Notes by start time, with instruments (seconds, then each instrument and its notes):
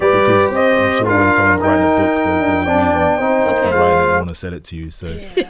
0.00 tuba G3, trombone G4, horn B4, trumpet D5
0.50 tuba C4, horn C5, trumpet D#5
1.04 tuba D4, trombone F4, horn A#4, trumpet F5
1.60 trombone D#4, tuba D#4, trumpet G5
2.39 tuba D4
2.64 tuba C4, trombone D4, horn D5
2.93 tuba B3
3.17 tuba C4, trombone D#4, horn C5
3.45 tuba A#3
3.70 tuba G#3, trombone F4, trumpet F5